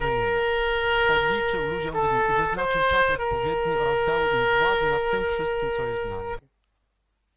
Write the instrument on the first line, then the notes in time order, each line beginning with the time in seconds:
oboe
0.00 A#4
1.93 A4
2.57 C5
3.18 A#4